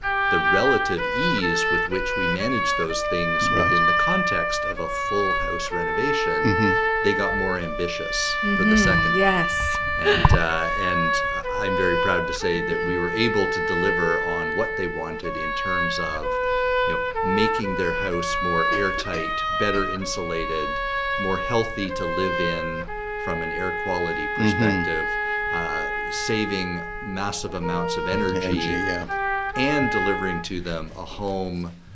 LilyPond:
\new Staff \with { instrumentName = "oboe" } { \time 4/4 \tempo 4 = 63 g'4 b'8 a'8 b'8 cis''8 d''4~ | d''4 cis''4 a'2 | d''2. cis''4 | b'4 a'2. |
cis''4 b'4 a'8 b'8 cis''4 | dis''4 cis''2 c''4 | gis'1~ | gis'4 ais'4 gis'8 g'8 gis'4 | }